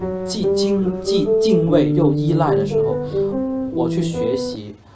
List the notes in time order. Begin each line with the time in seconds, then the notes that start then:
0.00 F#3
0.42 G3
0.85 F#3
1.04 G3
1.24 A3
1.66 D3
2.46 G3
2.70 A3
2.88 B3
3.12 G3
3.31 C4
3.71 E3
4.13 B3